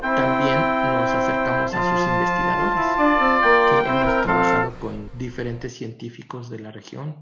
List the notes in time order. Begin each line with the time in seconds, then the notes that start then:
0.00 C4 E4 C5 G5
1.71 F3 F4 A5
2.57 F4
2.75 E4
2.97 D4 D5
3.18 C4
3.41 A#3 G5
3.84 C4 E4 C5
4.05 A#4
4.24 F3 C4 A4 F5